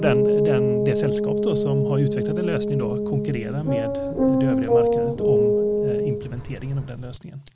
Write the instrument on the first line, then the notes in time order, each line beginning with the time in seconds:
tuba
0.00 G#3
3.66 C#4
4.17 C4
4.67 A#3
5.18 G#3